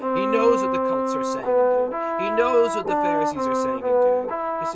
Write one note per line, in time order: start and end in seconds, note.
0.00 1.42 C4
1.44 1.91 B3
1.91 2.85 E4
2.87 3.34 D4
3.34 3.80 C4
3.80 4.27 B3
4.29 4.75 E4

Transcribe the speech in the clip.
He knows what the cults are saying and doing. He knows what the Pharisees are saying and doing. Just